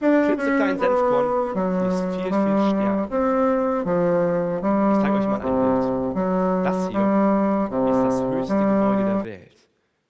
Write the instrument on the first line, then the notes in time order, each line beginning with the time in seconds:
bassoon
0.01 D4
0.36 C#4
0.78 B3
1.54 F#3
2.29 G3
3.10 C4
3.85 F3
4.62 G3
5.41 C3
6.14 F#3
6.92 G3
7.69 C3
8.48 G3